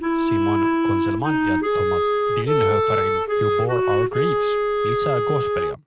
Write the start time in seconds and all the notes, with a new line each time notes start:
0.00 E4
1.21 D#4
1.61 G#4
2.46 A4
3.27 G#4
3.67 F#4
4.11 G#4